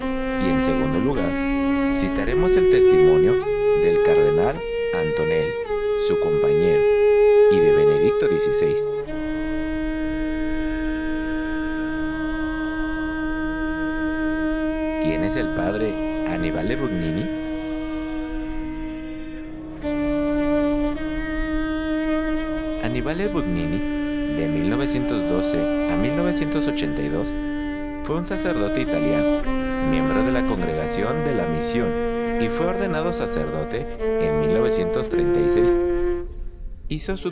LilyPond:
\new Staff \with { instrumentName = "viola" } { \time 4/4 \tempo 4 = 53 c'4 cis'4 fis'4 gis'4 | ais'4 gis'2. | dis'1~ | dis'1~ |
dis'4. d'4 dis'4.~ | dis'8 d'2.~ d'8~ | d'4 dis'8 d'8 c'4 ais4~ | ais2 a4 f4 | }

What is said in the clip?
Y en segundo lugar, citaremos el testimonio del cardenal Antonelli, su compañero, y de Benedicto XVI. ¿Quién es el padre Annibale Bugnini? Annibale Bugnini, de 1912 a 1982, fue un sacerdote italiano, miembro de la Congregación de la Misión y fue ordenado sacerdote en 1936. Hizo su